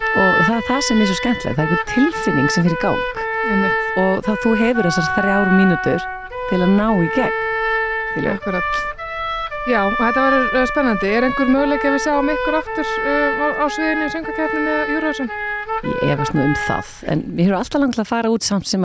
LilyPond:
\new Staff \with { instrumentName = "oboe" } { \time 4/4 \tempo 4 = 114 a'4 b'2 a'8 gis'8 | a'4 b'4 a'2 | b'4 fis'2. | b'4 a'2. |
d''4 e''4 d''2~ | d''4 cis''4 a'4 b'4 | a'2 gis'4 a'4~ | a'4 gis'8. a'16 b'8. a'16 gis'4 | }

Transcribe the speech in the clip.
og það er það sem er svo skemmtilegt, það er eitthvað tilfinning sem fyrir gang Einmitt. og það þú hefur þessar þrjár mínútur til að ná í gegn skilja. Akkurat. Já, þetta verður uh, spennandi. Er einhver möguleik að við sjáum ykkur aftur um, á, á sviðinu í söngakeppninni eða Júruvæsson? Ég efast nú um það, en mér hefur alltaf langt að fara út samt sem